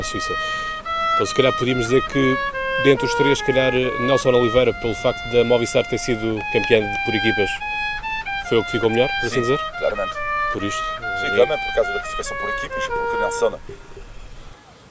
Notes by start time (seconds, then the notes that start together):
0.00 D#5
0.84 E5
1.23 D#5
1.68 F5
1.88 D#5
2.11 C#5
2.52 C5
2.95 A#4
3.37 G#4
3.82 C#5
4.24 D#5
4.64 F5
6.36 G#5
6.80 G5
7.59 G#5
8.02 A5
8.25 G5
8.44 F5
8.87 G5
9.30 D#5
9.72 F5
9.94 D#5
10.14 D5
10.58 D#5
11.01 F5
11.41 G5
11.81 F5
12.02 D#5
12.24 C#5
12.69 C5
12.89 A#4